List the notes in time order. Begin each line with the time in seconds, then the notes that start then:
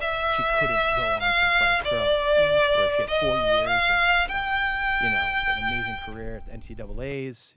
0.00 E5
1.19 F5
1.84 D5
3.07 D#5
3.66 F5
4.28 G5